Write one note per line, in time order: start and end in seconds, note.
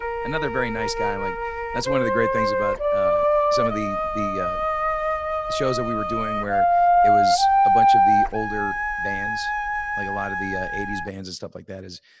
0.00 1.83 A#4
1.84 2.77 C5
2.78 3.69 D5
3.69 6.46 D#5
6.47 7.36 F5
7.36 8.28 G5
8.32 11.08 G#5